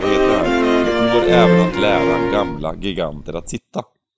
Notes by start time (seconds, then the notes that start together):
0.00 C4 D#4 G4 D#5
0.41 A3 C4 F4 F5
0.62 D#5
0.84 A#3 D5
1.06 F4 A#4
1.24 F3 A4 C5
1.50 D#4
1.67 A#2 C#4 F4 A#4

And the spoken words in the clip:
vad heter det här? Det går även att lära gamla giganter att sitta.